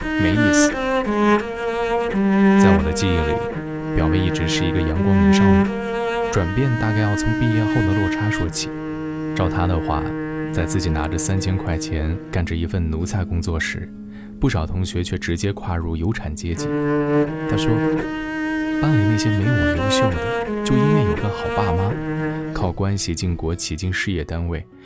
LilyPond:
\new Staff \with { instrumentName = "cello" } { \time 4/4 \tempo 4 = 85 dis'8 d'8 c'8 gis8 ais4 g4 | ais4 dis2 g4 | ais4 dis'2. | dis1~ |
dis4. gis2~ gis8~ | gis2.~ gis8 d8~ | d8 dis4 dis'2 d'8 | c'8 ais8 gis4 ais4 dis4 | }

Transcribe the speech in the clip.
没意思。在我的记忆里，表妹一直是一个阳光美少女，转变大概要从毕业后的落差说起。照她的话，在自己拿着三千块钱干着一份奴才工作时，不少同学却直接跨入有产阶级。她说，班里那些没我优秀的，就因为有个好爸妈。靠关系进国企进事业单位，